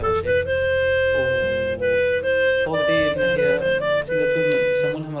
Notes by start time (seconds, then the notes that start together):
0.02 A4
0.25 B4
0.45 C5
1.79 B4
2.22 C5
2.71 D5
3.16 C5
3.37 B4
3.60 C5
3.80 D5
4.07 B4